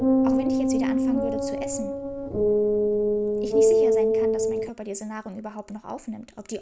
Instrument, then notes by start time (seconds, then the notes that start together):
tuba
0.00 C4
1.13 C#4
2.33 G#3
3.50 A3